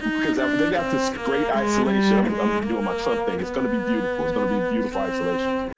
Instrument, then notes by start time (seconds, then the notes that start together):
cello
0.00 D#4
0.36 D4
0.76 C4
1.16 A#3
1.54 G#3
1.85 G3
2.28 G#3
2.63 A#3
3.42 B3
4.92 C4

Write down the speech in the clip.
Because they got this great isolation. I'm, I'm doing my Trump thing. It's going to be beautiful. It's going to be beautiful isolation.